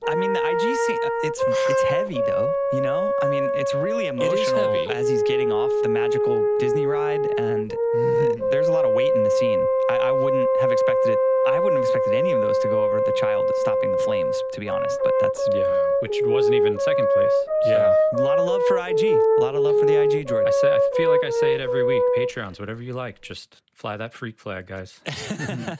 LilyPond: \new Staff \with { instrumentName = "horn" } { \time 4/4 \tempo 4 = 86 ais'2 c''4 cis''4~ | cis''2 c''4 gis'4~ | gis'2. ais'4 | c''1~ |
c''1~ | c''4 cis''8 c''8 cis''4 gis'4 | cis''4 dis''4 cis''8 b'8 a'4 | gis'4 cis''4 b'8 ais'8 b'4 | }